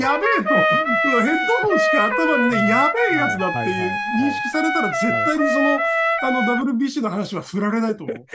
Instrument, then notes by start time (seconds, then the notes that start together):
trumpet
0.02 B4
0.21 C#5
0.45 D#5
0.84 E5
1.24 F#5
1.69 D#5
2.10 B4
2.52 E5
2.95 F#5
3.38 G#5
4.53 F#5
4.91 E5
5.37 D#5
5.77 E5
6.18 F#5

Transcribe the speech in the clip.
やべえと。ヘッドホンしか頭にね、やべえやつだってはいはいはいいう認識されたら絶対にその、あの WBC の話は振られないと思う。